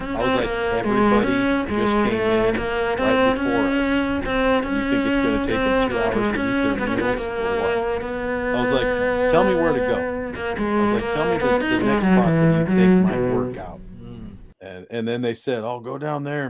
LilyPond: \new Staff \with { instrumentName = "cello" } { \time 4/4 \tempo 4 = 142 cis'8 c'8 ais4 gis4 cis'4 | gis4 a4 ais4 c'4 | cis'2 c'4 cis'4~ | cis'4 c'4 ais8 gis8 cis'4 |
b16 cis'16 b8 ais2 b4~ | b1~ | b8 ais8 gis4 ais4 b8 dis'8 | gis8 fis8 e4 fis4 b,4 | }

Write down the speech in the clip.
I was like, everybody just came in right before us. And you think it's going to take them two hours to eat their meals or what? I was like, Yeah. tell me where to go. I was like, tell me the, the next spot that you think might work out. Mm. And and then they said, I'll "Oh, go down there.